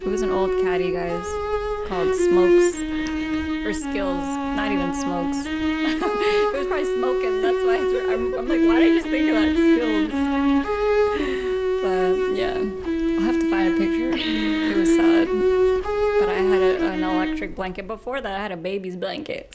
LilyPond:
\new Staff \with { instrumentName = "viola" } { \time 4/4 \tempo 4 = 110 fis'2 gis'4. fis'8 | f'4 dis'2 cis'4~ | cis'2 dis'4 gis'4 | fis'2.~ fis'8 e'8~ |
e'8 dis'4 e'8 dis'8 cis'4 gis'8~ | gis'8 fis'2. e'8~ | e'2 dis'4 e'4 | fis'4 gis'4 fis'8. e'16 dis'4 | }